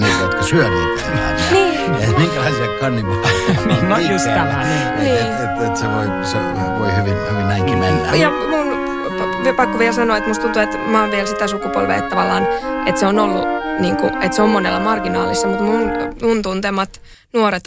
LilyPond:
<<
  \new Staff \with { instrumentName = "flute" } { \time 4/4 \tempo 4 = 119 ais'8 c''8 cis''4 dis''4 f''4 | dis''2 cis''4 dis''4 | f''4 fis''4 f''4. fis''8 | gis''4 fis''8 f''8 dis''8 f''8 fis''4 |
gis''2 ais''2 | gis''2 dis''4 f''4 | g''4 gis''4 f''4 g''4~ | g''4 f''2. | }
  \new Staff \with { instrumentName = "oboe" } { \time 4/4 f'4 ais'4 gis'4. ais'8 | c''2 ais'4 gis'4~ | gis'2. ais'4 | b'4 ais'4 b'4 cis''4 |
dis''4 cis''2. | c''8 ais'8 c''2 cis''4~ | cis''4 c''4 ais'2 | c''2 ais'4. gis'8 | }
  \new Staff \with { instrumentName = "clarinet" } { \time 4/4 cis'8 dis'8 f'4 dis'4 f'8 g'8 | gis'2 f'8 fis'8 f'8 dis'8 | cis'4 dis'4 cis'2~ | cis'2 gis'4 fis'4~ |
fis'4 f'4 fis'8 f'8 dis'4~ | dis'2 gis'2 | ais'4 dis'4 f'4 dis'4~ | dis'2. d'4 | }
  \new Staff \with { instrumentName = "bassoon" } { \time 4/4 ais,4 ais4 c'4 cis'4 | gis2 ais4 c'4 | cis'4 c'4 cis'4 ais8 gis8 | fis8 f8 fis4 gis4 ais4 |
b4 cis'4 fis4 g4 | gis2. cis'4 | ais4 c'4 d'4 dis'8 d'8 | c'8 ais8 gis4 ais2 | }
>>